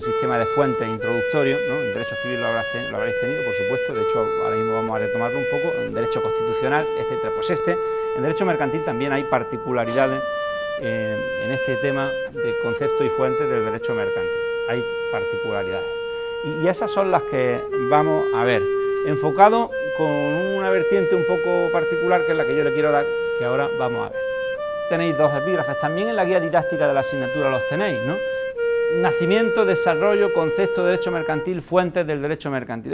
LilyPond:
\new Staff \with { instrumentName = "clarinet" } { \time 4/4 \tempo 4 = 61 a'4 b'4 cis''4 b'4 | a'4 b'4 a'2~ | a'2 d''4 c''4~ | c''8 ais'8 a'4 ais'2~ |
ais'4 gis'4 g'2 | c''4 ais'2.~ | ais'8 c''8 d''2 c''4~ | c''4 ais'2. | }